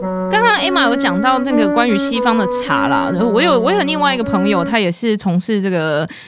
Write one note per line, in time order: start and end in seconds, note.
0.00 0.52 F#3
0.55 1.47 C#4
1.48 1.86 D4
1.86 2.12 C#4
2.12 2.64 B3
2.64 3.16 C#4
3.16 4.20 F#3
4.20 4.72 C#4